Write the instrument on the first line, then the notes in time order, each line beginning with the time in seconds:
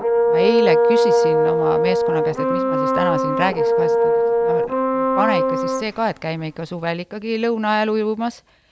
trombone
0.00 A#3
2.34 C4
3.53 A#3
4.67 C4